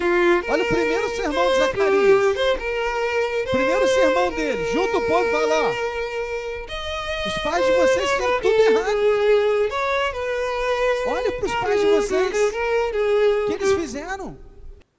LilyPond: \new Staff \with { instrumentName = "violin" } { \time 4/4 \tempo 4 = 139 f'4 ais'2 c''4 | g'4. c''8 ais'2 | c''2 ais'2~ | ais'2.~ ais'8 dis''8~ |
dis''4. c''4 cis''8 b'8 a'8~ | a'8 gis'2 cis''4 b'8~ | b'2~ b'8 ais'8 gis'4 | fis'8 gis'8 ais'4 gis'4. g'8 | }